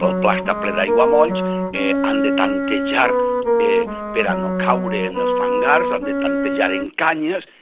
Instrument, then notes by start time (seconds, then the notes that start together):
bassoon
0.00 F#3
0.44 G#3
0.86 A#3
1.28 F#3
1.72 C#4
3.00 B3
3.44 A#3
3.85 G#3
4.27 F#3
5.13 B3
6.00 C#4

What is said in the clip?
el pla està ple d'aigua molls, eh, han de tantejar eh, per a no caure en els fangars, han de tantejar en canyes,